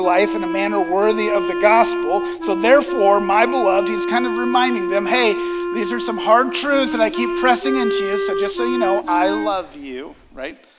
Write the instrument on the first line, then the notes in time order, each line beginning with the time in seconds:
clarinet
0.00 E4
0.98 F4
2.38 E4
2.85 F4
6.66 D#4
7.11 F4
7.61 G4
8.53 F4
9.03 D#4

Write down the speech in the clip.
life in a manner worthy of the gospel. So, therefore, my beloved, he's kind of reminding them hey, these are some hard truths that I keep pressing into you. So, just so you know, I love you, right?